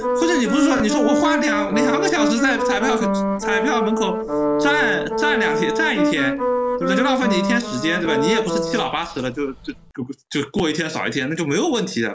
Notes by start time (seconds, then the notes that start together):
0.00 B3
0.44 C#4
0.86 D4
1.70 D3
2.15 D4
2.34 C#4
2.56 B3
2.79 A3
2.99 G3
3.40 A3
4.26 D3
5.08 A3
5.94 D4
6.14 C#4
6.37 B3
6.79 C4
7.21 G3
7.61 G#3
8.04 A3
8.45 E3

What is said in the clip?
或者你不是说你说我花两两个小时在彩票彩票门口。站站两天，站一天，对不对？就浪费你一天时间，对吧？你也不是七老八十了，就就就就过一天少一天，那就没有问题的。